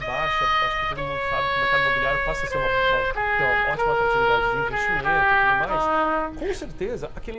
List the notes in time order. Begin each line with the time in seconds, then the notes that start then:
0.00 D#5
0.96 C#5
2.50 C5
3.15 G#4
3.77 A#4
4.71 G#4
5.03 G4
5.68 D#4